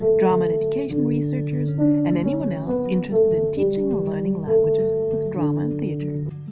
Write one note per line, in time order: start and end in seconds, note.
0.00 0.89 A3
0.89 1.78 D3
1.78 2.23 D4
2.23 2.66 C#4
2.66 3.11 B3
3.11 3.56 A3
3.56 4.46 G3
4.46 5.34 A3
5.34 6.24 D3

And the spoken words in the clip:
drama and education researchers, and anyone else interested in teaching and learning languages with drama and theatre.